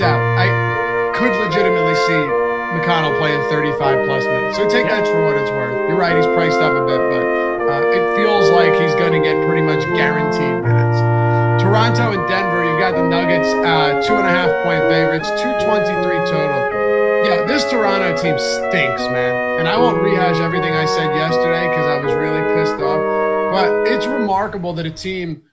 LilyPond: <<
  \new Staff \with { instrumentName = "trumpet" } { \time 4/4 \tempo 4 = 79 d''4. dis''8 f''4 d''4~ | d''4 dis''4 c''2 | f''4 dis''4 d''2 | c''2 ais'2 |
d''4 dis''4 f''4 fis''4 | gis''2 dis''4 e''4 | fis''8 e''8 dis''4 cis''2 | dis''4 b'4 cis''4 b'4 | }
  \new Staff \with { instrumentName = "horn" } { \time 4/4 ais'2 c''4 ais'4~ | ais'2 gis'4. g'8 | f'2. g'4~ | g'4 f'2. |
ais'4. gis'4~ gis'16 c''16 cis''4 | dis''4 cis''4 c''4 cis''4~ | cis''4 b'2 ais'4 | b'4 dis'4 ais'4 gis'4 | }
  \new Staff \with { instrumentName = "trombone" } { \time 4/4 f'1~ | f'4 dis'2. | c'2 ais2~ | ais4 a4 d'2 |
f'4 dis'4 cis'8 f'8 ais'4 | gis'1 | fis'2 gis'4 fis'4~ | fis'4 gis'4 dis'2 | }
  \new Staff \with { instrumentName = "tuba" } { \time 4/4 ais,4 ais4 a4 ais4 | gis4 g4 gis2 | a2 ais4 g4 | dis4 f4 ais,2 |
ais4 c'4 cis'8 c'8 ais8 e'8 | gis8 fis8 f8 fis8 gis4 cis'8 b8 | ais4 b4 e4 fis4 | b4 ais8 gis8 g4 gis4 | }
>>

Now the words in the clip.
out, I could legitimately see McConnell playing 35 plus minutes. So take yeah. that for what it's worth. You're right. He's priced up a bit, but uh, it feels like he's going to get pretty much guaranteed minutes. Toronto and Denver, you've got the Nuggets, uh, two and a half point favorites, 223 total. Yeah, this Toronto team stinks, man. And I won't rehash everything I said yesterday because I was really pissed off. But it's remarkable that a team